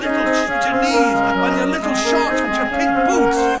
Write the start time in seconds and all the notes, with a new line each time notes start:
0.00 C#4 D#4 G#4 D#5
0.23 C4
0.46 C#4 F5
0.70 C4
0.88 A#3 A#4
1.12 G#3
1.33 F#3 D#5
1.81 G#3 C4 G#4
2.03 A#3 C#4
2.26 C4 D#4
2.46 G#3 C4
2.70 C#4 F5
2.94 C4
3.10 A#3 A#4 F#5
3.36 C5